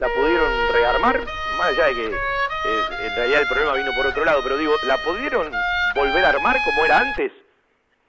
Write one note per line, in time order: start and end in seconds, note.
0.03 1.26 A#4
1.26 2.09 D#5
2.11 2.49 C#5
2.49 2.90 D#5
2.90 3.73 F5
3.73 4.14 F#5
4.14 5.49 D#5
5.52 5.93 F5
5.95 6.36 G5
6.36 7.18 G#5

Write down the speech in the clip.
¿La pudieron rearmar? Más allá de que eh, en realidad el problema vino por otro lado, pero digo, ¿la pudieron volver a armar como era antes?